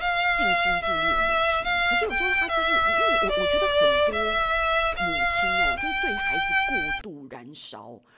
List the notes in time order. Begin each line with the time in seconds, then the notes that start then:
0.00 F5
0.81 E5
1.64 F5
2.09 G5
2.48 E5
3.28 D5
4.12 E5
4.96 F5
5.76 G5